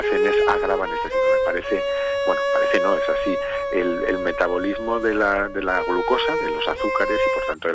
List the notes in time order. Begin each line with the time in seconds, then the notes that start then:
0.01 G#4
0.83 A#4
1.10 C5
1.62 C#5
5.68 A#4
6.76 C5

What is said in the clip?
hacen es agravan este síndrome. Parece, bueno, parece no, es así. El, el metabolismo de la, de la glucosa, de los azúcares y por tanto de